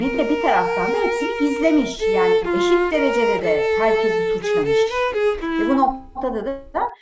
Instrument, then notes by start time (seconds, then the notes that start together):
violin
0.00 A#4
1.99 A4
2.44 F4
2.92 A#4
3.43 A4
4.42 G#4
4.65 A4
4.89 B4
5.13 G#4
5.41 E4